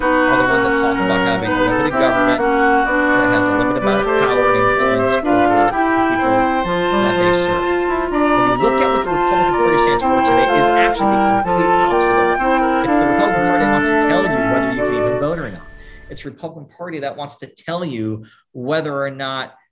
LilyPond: <<
  \new Staff \with { instrumentName = "flute" } { \time 4/4 \tempo 4 = 126 b'4 fis''2. | e''4 fis''4 d''2~ | d''2 e''4 f''4 | g''2 a''2~ |
a''4 ais''2 a''4 | ais''4 g''4 f''4 g''4 | a''4 g''2 f''4~ | f''4 e''8 d''8 e''4 d''4 | }
  \new Staff \with { instrumentName = "oboe" } { \time 4/4 fis'2 ais'4 b'8 a'8 | g'4 fis'2. | b'8 c''8 d''4. c''8 b'8 a'8 | g'4 c''2.~ |
c''4 d''4 e''4 c''4 | d''4 c''2 ais'4 | a'4 d''4 c''8 ais'8 a'4~ | a'1 | }
  \new Staff \with { instrumentName = "clarinet" } { \time 4/4 dis'4 cis'2 dis'4 | e'8 d'8 cis'4 d'2 | g'2. f'4 | e'2 f'2~ |
f'2 g'4 f'4~ | f'4 e'4 f'4 e'4 | f'2 e'2 | d'2 cis'4 fis'4 | }
  \new Staff \with { instrumentName = "bassoon" } { \time 4/4 b4 ais4 fis4 b4 | c'8 b8 ais4 b2 | g8 a8 b4 c'4 d'4 | e'4 c'4 f8 g8 f4 |
f'8 e'8 d'4 c'4 f'4 | ais4 c'8 ais8 a4 g4 | f4 ais4 c'4 d'4 | f8 g8 a2 d4 | }
>>